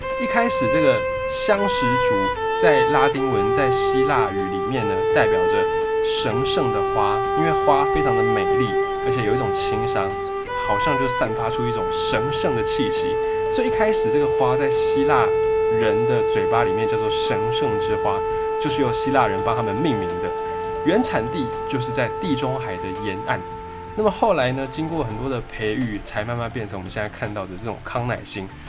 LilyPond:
\new Staff \with { instrumentName = "violin" } { \time 4/4 \tempo 4 = 76 c''2 b'4 a'4 | g'2 a'2 | g'1~ | g'4~ g'16 b'4 a'4.~ a'16~ |
a'1~ | a'1~ | a'1~ | a'1 | }